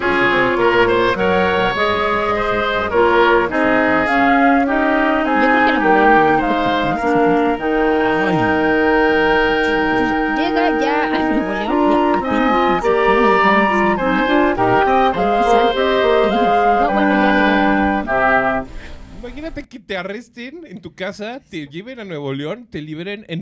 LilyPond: <<
  \new Staff \with { instrumentName = "flute" } { \time 4/4 \tempo 4 = 103 cis''2 fis''4 dis''4~ | dis''4 cis''4 dis''4 f''4 | dis''4 gis''4 g''4 f''4~ | f''4 g''2.~ |
g''2.~ g''8 gis''8 | ais''4 gis''4 ais''2 | gis''4 g''4 f''4 dis''4 | f''4 g''2 e''4 | }
  \new Staff \with { instrumentName = "oboe" } { \time 4/4 gis'4 ais'8 c''8 cis''2 | c''4 ais'4 gis'2 | g'4 gis'4 g'4 c''4 | ais'1~ |
ais'1~ | ais'4 dis''4 d''2 | c''4 ais'8 dis''8 c''2~ | c''4 b'2 g'4 | }
  \new Staff \with { instrumentName = "clarinet" } { \time 4/4 f'2 ais'4 gis'4~ | gis'4 f'4 dis'4 cis'4 | dis'1 | d'4 dis'2.~ |
dis'1 | f'4 dis'8 f'8 g'4. f'8 | dis'8 f'8 g'4 gis'4 g'4 | gis'4 d'2 c'4 | }
  \new Staff \with { instrumentName = "bassoon" } { \time 4/4 cis'8 c'8 ais4 fis4 gis4~ | gis4 ais4 c'4 cis'4~ | cis'4 c'4 ais4 gis4 | ais4 dis2.~ |
dis2. dis'4 | d'4 c'4 ais4 g4 | c'8 d'8 dis'8 c'8 gis8 ais8 c'8 ais8 | gis4 g2 c4 | }
>>